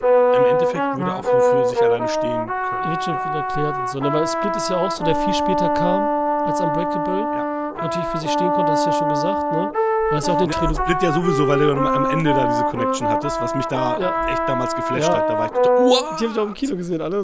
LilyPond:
\new Staff \with { instrumentName = "trombone" } { \time 4/4 \tempo 4 = 120 b4. cis'8 fis8 b4 ais8 | dis'4 fis'2. | e'2 d'2~ | d'2.~ d'8 e'8~ |
e'8 d'2. a'8~ | a'8 d'8 e'8 fis'4 g'4 c'8~ | c'8 d'4 c'8 d'8 e'4 dis'8 | e'2 dis'4 b4 | }